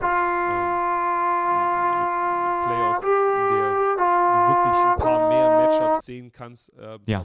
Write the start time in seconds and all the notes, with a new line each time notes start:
0.01 F4
3.02 G4
3.97 F4
5.03 D#4